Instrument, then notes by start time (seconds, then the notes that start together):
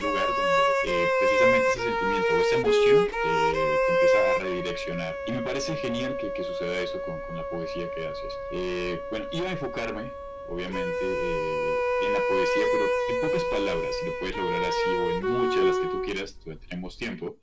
violin
0.00 C#5
0.86 C5
1.77 A#4
2.64 G#4
3.12 A#4
3.53 C5
4.42 C#5
10.71 B4
14.32 A#4
15.21 F#4